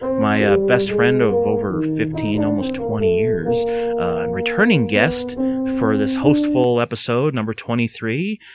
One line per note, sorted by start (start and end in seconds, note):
0.01 0.44 C4
0.45 0.88 G3
0.88 1.28 G#3
1.28 1.69 A#3
1.69 2.12 D#3
2.14 2.35 D#4
2.37 2.59 D4
2.59 2.79 C4
2.79 2.98 A#3
2.98 3.41 A3
3.45 4.93 A#3
4.93 5.36 B3
5.36 6.21 C4
6.21 6.64 D4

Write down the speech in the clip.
My, uh, best friend of over 15, almost 20 years, uh, and returning guest for this hostful episode, number 23,